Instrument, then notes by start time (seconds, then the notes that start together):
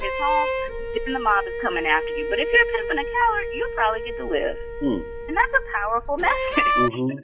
viola
0.00 C5
0.68 A#4
6.25 C5
6.54 D5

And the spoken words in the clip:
his home, then the mob is coming after you. But if you're a pimp and a coward, you'll probably get to live. Hmm. And that's a powerful message. Mm-hmm.